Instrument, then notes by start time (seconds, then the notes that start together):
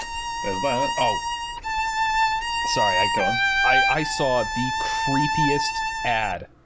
violin
0.00 A#5
1.63 A5
2.40 A#5
3.19 G5
3.95 A5